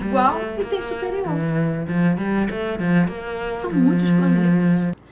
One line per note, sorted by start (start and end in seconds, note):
0.00 0.28 G3
0.29 0.60 A3
0.62 1.24 A#3
1.25 1.86 E3
1.87 2.17 F3
2.17 2.48 G3
2.50 2.79 A3
2.79 3.07 F3
3.07 3.69 A#3
3.71 4.93 F3